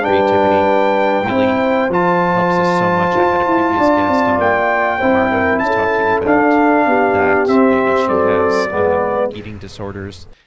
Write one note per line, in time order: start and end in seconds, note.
0.00 1.28 G3
0.00 1.24 D4
0.00 1.27 B4
0.00 1.90 G5
1.28 1.88 C4
1.28 1.90 E4
1.28 3.76 C5
1.88 3.12 F3
1.88 5.00 F4
1.88 4.39 A5
3.15 3.46 F4
3.46 3.77 E4
3.76 4.08 D4
3.76 4.98 D5
4.08 4.38 C4
4.38 5.00 A#3
4.38 5.58 G5
4.98 5.62 C4
4.98 6.23 E4
4.98 5.29 C5
5.31 5.62 A#4
5.58 6.23 C#4
5.58 6.20 A5
5.66 6.87 A4
6.25 6.86 D4
6.25 7.48 D4
6.25 7.47 F5
6.86 7.47 B3
6.86 8.08 G4
7.47 8.09 C4
7.47 8.69 C4
7.47 8.08 E5
8.08 8.71 F#3
8.08 8.69 A4
8.08 9.31 D5
8.69 9.34 G#3
8.69 9.31 B3
8.69 9.32 B4